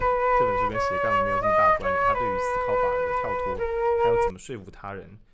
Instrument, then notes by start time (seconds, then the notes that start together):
flute
0.00 B4
0.73 C#5
1.42 D#5
1.82 C#5
2.14 B4
3.58 A#4